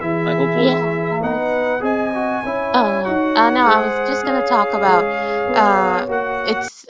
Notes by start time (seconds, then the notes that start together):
0.00 E3 E4 G#4 E5
1.21 B3 D#4 B4 F#5
1.80 C4 G#4 D#5 G#5
2.13 F#4
2.43 C#4 E4 C#5
3.04 D#4 F#4 F#5
3.62 G#3 G#4 C5
4.23 C#4 C#5 F5
4.85 G#3
5.47 B3
6.07 A#3 F#4 F#5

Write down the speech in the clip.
I hope was. Yeah, I was. Oh no, uh, no, I was just gonna talk about. Uh, it's.